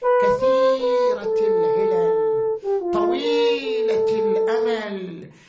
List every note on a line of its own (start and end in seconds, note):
0.01 0.39 B4
0.39 0.79 C5
0.79 1.19 B4
1.22 2.62 A4
2.62 2.80 G4
2.80 3.20 F4
3.20 3.60 A#4
3.62 4.82 A4